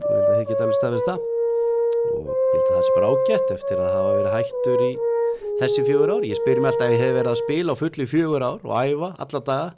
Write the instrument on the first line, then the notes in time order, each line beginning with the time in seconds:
horn
0.00 D5
0.45 C#5
0.90 B4
1.14 A#4
2.25 C5
3.59 C#5
4.50 B4
4.93 A#4
5.41 G#4
6.29 A#4